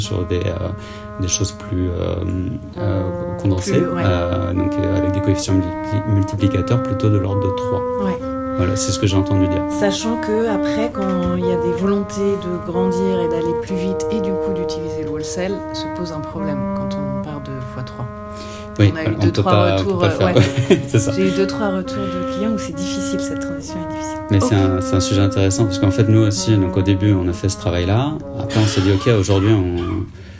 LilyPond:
\new Staff \with { instrumentName = "bassoon" } { \time 4/4 \tempo 4 = 66 gis2. f4 | c'4 d'4 dis'4 c'4 | b4 c'4 d'4 dis'8 d'8 | c'8 ais8 gis4 ais4 dis4~ |
dis4 dis'4 g4 gis4~ | gis2 cis4 cis'4 | c'4 cis'4 dis'4 c'4 | cis'4 fis4 gis4 cis4 | }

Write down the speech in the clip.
sur des, euh, des choses plus condensées, donc avec des coefficients multiplicateurs plutôt de l'ordre de 3. Ouais. Voilà, c'est ce que j'ai entendu dire. Sachant que après, quand il y a des volontés de grandir et d'aller plus vite et du coup d'utiliser le wholesale, se pose un problème quand on part de x3. Oui, on a eu deux, trois retours. J'ai eu deux, trois retours de clients où c'est difficile, cette transition est difficile. Mais c'est un, un, sujet intéressant parce qu'en fait, nous aussi, donc au début, on a fait ce travail-là. Après, on s'est dit, OK, aujourd'hui, on.